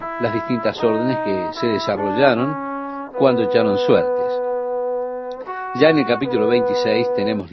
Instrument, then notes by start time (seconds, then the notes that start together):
trombone
0.00 E4
0.78 D#4
1.55 E4
1.96 D4
2.34 C#4
3.11 B3
5.46 F#4
6.23 B3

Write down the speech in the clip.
las distintas órdenes que se desarrollaron cuando echaron suertes. Ya en el capítulo 26 tenemos